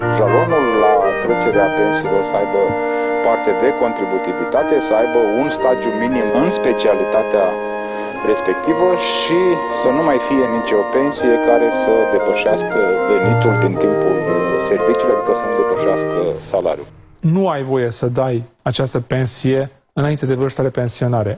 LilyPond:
<<
  \new Staff \with { instrumentName = "trumpet" } { \time 4/4 \tempo 4 = 118 ais'8 c''8 d''4 dis''8 f''8 g''4 | f''1~ | f''4 g''2 ais''4 | gis''1~ |
gis''4 ais''2.~ | ais''2 g''2 | f''8 g''16 gis''16 f''2 dis''4~ | dis''2 d''4 dis''4 | }
  \new Staff \with { instrumentName = "horn" } { \time 4/4 f'4 ais'2.~ | ais'1~ | ais'1 | c''1 |
cis''2. d''4~ | d''2 ais'4 c''4~ | c''8 gis'8 ais'4. gis'8 g'4 | a'8 ais'8 c''4 ais'2 | }
  \new Staff \with { instrumentName = "trombone" } { \time 4/4 d'8 dis'8 f'4 g'8 d'8 dis'4 | d'1~ | d'4 dis'2.~ | dis'1 |
f'1~ | f'2 dis'2~ | dis'4. c'8 d'4 ais4 | c'4 f'2 g'4 | }
  \new Staff \with { instrumentName = "tuba" } { \time 4/4 ais,4 ais8 a8 g8 f8 dis4 | ais1~ | ais4 dis'2 g4 | gis1 |
cis'4 ais2.~ | ais2 dis'8 d'8 c'8 ais8 | gis8 f8 ais4 ais,4 dis4 | f8 g8 a4 ais4 dis4 | }
>>